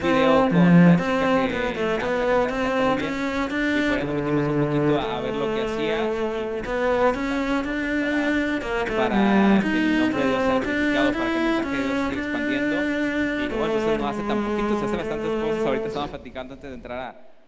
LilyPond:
\new Staff \with { instrumentName = "cello" } { \time 4/4 \tempo 4 = 120 c'4 f4 c'4 b8 a8 | b4 c'4 cis'4 d'4 | d2 a2~ | a4~ a16 b4 cis'4 d'8.~ |
d'4~ d'16 ais8 a8 g4 dis'8.~ | dis'16 c'4 d'4 e'4 cis'8.~ | cis'16 d'2~ d'8. a4 | gis2 a2 | }